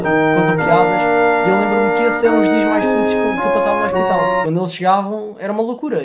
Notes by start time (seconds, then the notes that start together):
0.00 D#3 D#4 A#4 G5
0.57 A#3 D4 F5
2.23 D#4 F#5
2.78 C4 G#4 G#5
3.34 C#4 F4 C#5
3.92 F#3 F#4 A#5
4.17 F4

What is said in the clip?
contam piadas. E eu lembro-me que esses eram os dias mais felizes que eu que eu passava no hospital. Quando eles chegavam, era uma loucura.